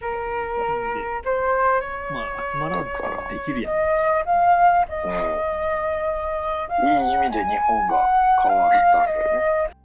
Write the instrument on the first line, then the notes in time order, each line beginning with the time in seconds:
flute
0.01 A#4
1.25 C5
1.80 C#5
3.63 D#5
4.25 F5
4.88 D#5
6.68 F5
6.98 F#5
7.30 G#5
7.90 F#5
8.48 F5
9.06 D#5